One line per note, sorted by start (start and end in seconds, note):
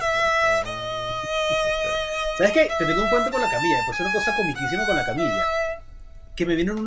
0.00 0.62 E5
0.65 2.68 D#5
2.68 3.31 E5
3.32 3.91 A5
3.91 4.54 G#5
4.55 5.17 F#5
5.17 5.80 E5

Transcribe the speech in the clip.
de Juan Carlos. Ok. ¿Sabes qué? Te tengo un cuento con la camilla, pero es una cosa comiquísima con la camilla. Que me vino en un